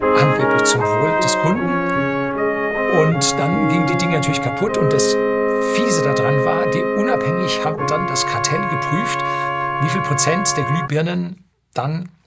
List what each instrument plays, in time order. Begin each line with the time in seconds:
0.00 tuba G#3, trombone C4, horn D#4, trumpet G#4
0.37 trombone C#4, trumpet A#4
0.77 trombone D#4, horn G#4, trumpet C5
1.17 tuba F#3
1.55 tuba F3, trombone C#4, trumpet C#5
1.94 tuba C#3
2.34 tuba G#3, trumpet D#5
2.75 trombone C4
3.11 tuba C#3, trombone C#4, trumpet F5
3.52 tuba D#3
3.86 tuba F3
4.27 tuba C#3
4.66 tuba G#3, trombone C4, trumpet D#5
7.77 tuba C#3, trombone F4, trumpet C#5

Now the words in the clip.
Angeblich zum Wohl des Kunden. Und dann gingen die Dinge natürlich kaputt und das Fiese daran war, die unabhängig hat dann das Kartell geprüft, wie viel Prozent der Glühbirnen dann